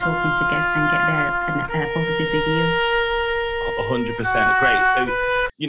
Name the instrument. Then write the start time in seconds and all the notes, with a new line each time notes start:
oboe
0.00 F4
1.68 A#4
4.22 F#4
5.06 B4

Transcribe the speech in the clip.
talking to guests and get their uh, positive reviews 100% great so you